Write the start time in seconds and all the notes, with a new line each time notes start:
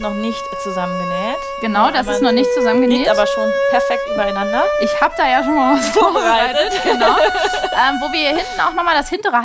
0.00 C#5
2.05 B4
3.05 C#5
4.05 D5
5.11 E5
6.12 F#5